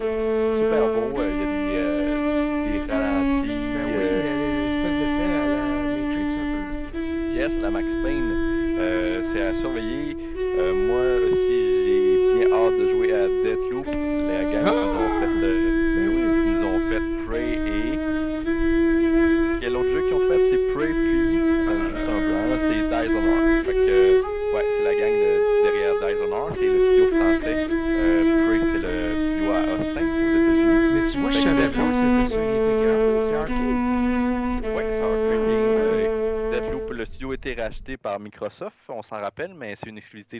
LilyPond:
\new Staff \with { instrumentName = "viola" } { \time 4/4 \tempo 4 = 52 a4 d'4. cis'8 d'4~ | d'2 e'2~ | e'4 fis'2. | d'4 e'2 dis'4 |
e'4 fis'4 e'4 dis'4 | e'8 fis'8 gis'2 fis'8 e'16 dis'16 | e'4 dis'4 e'4 cis'8 b8 | a4 b4 a2 | }